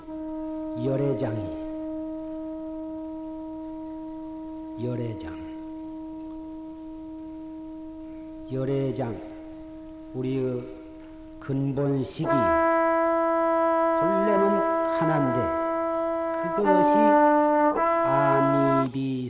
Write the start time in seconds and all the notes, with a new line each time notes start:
0.00 D#4
12.24 E4
16.64 D4
17.76 E4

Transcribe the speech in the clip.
열애장이 열애장 열애장 우리의 근본식이 본래는 하나인데 그것이 안입이